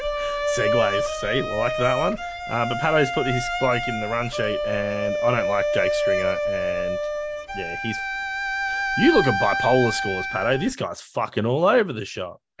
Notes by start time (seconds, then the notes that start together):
0.00 D5
1.06 D#5
2.17 F5
4.32 D5
7.47 G5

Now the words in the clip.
Segways, see, like that one. Uh, but Patto's put this bloke in the run sheet, and I don't like Jake Stringer. And yeah, he's. You look at bipolar scores, Patto. This guy's fucking all over the shop.